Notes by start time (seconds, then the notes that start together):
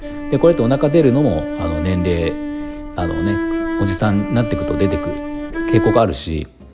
0.00 D4
2.99 E4
4.02 D4
5.53 E4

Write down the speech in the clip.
でこれってお腹出るのもあの年齢あのねおじさんになっていくと出てく傾向があるし